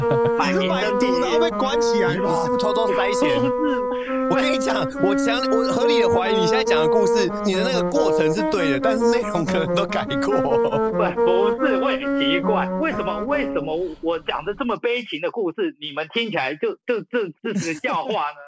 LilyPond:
\new Staff \with { instrumentName = "bassoon" } { \time 4/4 \tempo 4 = 140 ais4 fis4 b4 ais8 gis8 | ais4 b2.~ | b4. c'2 cis'8~ | cis'8 c'4 ais4 a4 ais8~ |
ais4 gis8 fis8 f8 dis4 dis'8 | cis'8 c'8 ais8 gis8 fis8 f8 gis8 cis'8 | c'8 ais8 a8 f8 ais4 c'4 | cis'4 fis4 gis4 cis4 | }